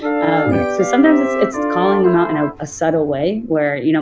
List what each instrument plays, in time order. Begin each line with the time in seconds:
0.00 tuba D4, trombone A4, horn D5, trumpet F5
0.50 tuba B3, trombone G4, trumpet G5
0.78 trumpet F5
1.01 tuba C4, horn C5, trumpet E5
1.52 tuba D4, trombone F4, horn A4, trumpet D5
2.01 tuba A3, trombone E4, trumpet C5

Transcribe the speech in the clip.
Um, yeah. So sometimes it's it's calling them out in a, a, subtle way, where you know